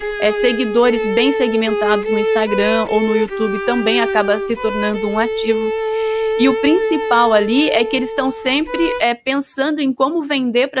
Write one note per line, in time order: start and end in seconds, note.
0.00 0.81 G#4
0.82 1.64 A4
1.64 2.05 G#4
2.05 2.45 A4
2.45 2.86 B4
2.87 3.28 A4
3.29 4.52 G4
4.55 4.93 B4
4.93 8.63 A4
8.66 9.01 B4